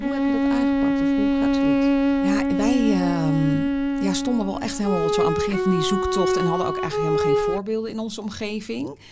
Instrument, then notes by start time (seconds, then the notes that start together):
violin
0.00 C#4
4.81 G#4
5.52 F#4
6.90 G#4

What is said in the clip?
Hoe heb je dat aangepakt of hoe gaat zoiets? Ja, wij, uh, ja, stonden wel echt helemaal zo aan het begin van die zoektocht en hadden ook eigenlijk helemaal geen voorbeelden in onze omgeving.